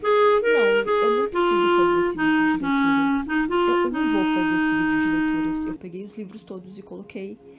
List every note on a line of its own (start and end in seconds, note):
0.02 0.42 G#4
0.42 0.85 A#4
0.85 1.28 G#4
1.32 2.15 F4
2.15 2.58 D#4
2.59 3.24 C#4
3.26 3.47 D#4
3.48 3.90 F4
3.90 5.75 D#4